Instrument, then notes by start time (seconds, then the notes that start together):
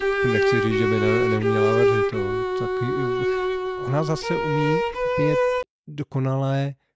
violin
0.00 G4
0.70 F#4
1.41 G4
2.12 F#4
4.22 A#4
4.94 B4